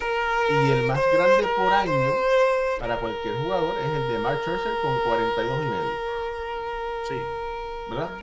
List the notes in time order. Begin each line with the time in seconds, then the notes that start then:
0.00 A#4
0.95 C5
1.41 A#4
1.85 C5
2.83 A#4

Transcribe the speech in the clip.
Y el más grande por año para cualquier jugador es el de Mark Scherzer con 42 y medio. Sí. ¿Verdad?